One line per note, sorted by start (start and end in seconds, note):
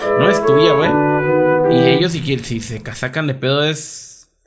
0.00 0.42 G#3
0.00 0.81 E4
0.00 0.42 B4
0.00 0.41 D5
0.42 0.83 A3
0.42 0.82 A4
0.42 0.82 C#5
0.82 1.24 D3
0.82 1.22 D4
0.82 1.63 F#4
0.82 1.63 B4
1.22 1.64 D#3
1.22 2.04 B3
1.63 2.05 E3
1.63 2.03 E4
1.63 2.04 G4